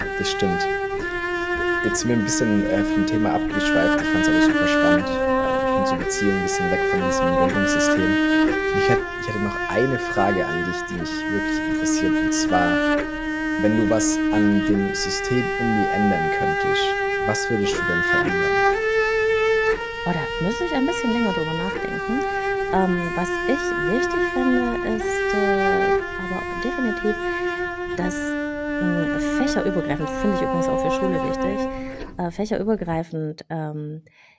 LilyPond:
\new Staff \with { instrumentName = "cello" } { \time 4/4 \tempo 4 = 60 g'4 f'4 dis'4. d'8 | dis'8 d'8 c'4 g'4 c'8 d'8 | dis'8 g'8 f'2 dis'4~ | dis'8 d'8 dis'4.~ dis'16 g'4~ g'16~ |
g'4.~ g'16 f'8 g'8 a'4 ais'16~ | ais'4.~ ais'16 g'4 f'4~ f'16~ | f'4 g'4 f'2 | d'2 c'2 | }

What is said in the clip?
das stimmt. Jetzt sind wir ein bisschen äh, vom Thema abgeschweift. Ich fand es aber super spannend, äh, hin zur Beziehung, ein bisschen weg von diesem Bildungssystem. Mich hat, ich hatte noch eine Frage an dich, die mich wirklich interessiert. Und zwar, wenn du was an dem System Uni ändern könntest, was würdest du denn verändern? Oh, da müsste ich ein bisschen länger drüber nachdenken. Ähm, was ich wichtig fände, ist äh, aber definitiv, dass fächerübergreifend, finde ich übrigens auch für Schule wichtig, äh, fächerübergreifend ähm,